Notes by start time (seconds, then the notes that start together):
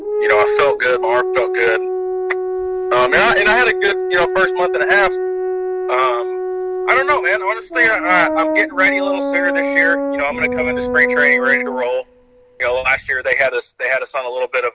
0.00 G#4
0.80 F#4
7.70 E4
7.91 D#4
8.69 C#4
10.30 B3